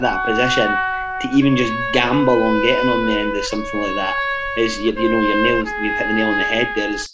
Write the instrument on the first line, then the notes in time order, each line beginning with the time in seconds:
oboe
0.00 F#4
1.40 C#5
2.10 B4
3.49 C#5
4.95 C5
5.64 G#4